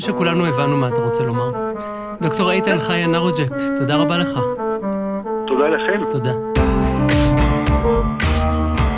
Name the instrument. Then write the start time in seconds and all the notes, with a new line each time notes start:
bassoon
0.02 B2
0.44 B3
0.89 A#3
1.32 B3
1.52 A3
1.73 G#3
2.20 A3
3.01 B3
3.49 C#4
3.90 D4
4.12 C#4
4.34 B3
4.57 A3
4.80 G3
5.23 A3
6.95 D4
7.81 A#3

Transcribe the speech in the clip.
שכולנו הבנו מה אתה רוצה לומר. דוקטור איתן חיה נרוג'ק, תודה רבה לך. תודה לכם. תודה.